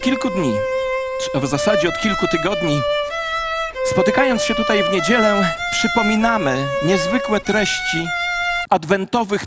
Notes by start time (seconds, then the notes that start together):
0.00 C5
1.54 D5
1.86 E5
2.50 D5
3.09 E5
3.74 C5
4.34 D5
4.97 E5
5.56 F5
6.19 C#5
7.44 F#5
8.04 F5